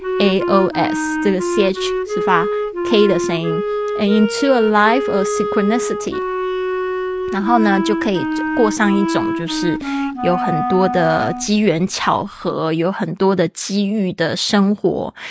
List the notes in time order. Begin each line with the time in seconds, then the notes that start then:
0.00 F#4
0.37 F4
0.69 D#4
1.36 F4
1.72 F#4
2.06 G#4
2.73 F4
3.40 G#4
4.05 A#4
4.73 G#4
6.09 F#4
7.41 E4
8.11 D#4
8.78 E4
9.44 D#4
9.79 C#4
10.13 B3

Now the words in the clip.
a o s，这个 c h 是发 k 的声音，and into a life of synchronicity。然后呢，就可以过上一种就是有很多的机缘巧合，有很多的机遇的生活。